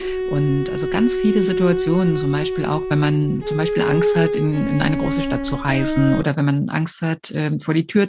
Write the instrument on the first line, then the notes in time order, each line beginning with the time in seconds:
viola
0.00 F#4
3.41 G#4
4.51 C#4
5.68 D#4